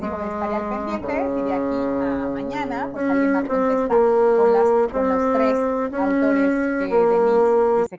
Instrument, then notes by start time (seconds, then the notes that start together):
bassoon
0.00 G#3
1.01 C#3
2.93 C#4
3.48 C4
3.89 A#3
4.92 C4
5.91 C#4
6.89 A#3